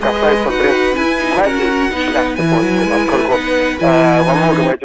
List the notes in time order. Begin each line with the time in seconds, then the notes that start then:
0.00 G#3 G#4 B4 D#5
0.47 D#4 F#4 F#5
0.95 E4 G#5
1.17 D#4
1.42 C#4 F#4 A#4 F#5
1.90 B3 D#4 B4
2.35 E3 E4 G#5
2.62 F#3
2.83 G#3
3.08 A3
3.30 B3 D#4 F#5
3.79 E3 E4 G#5
4.26 D#4